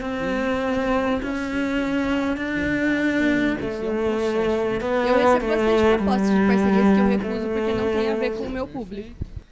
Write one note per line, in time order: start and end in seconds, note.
0.00 1.20 C4
1.22 2.37 C#4
2.37 3.57 D4
3.61 4.81 A3
4.81 5.40 B3
5.40 5.98 A3
5.98 7.18 G3
7.23 8.43 A3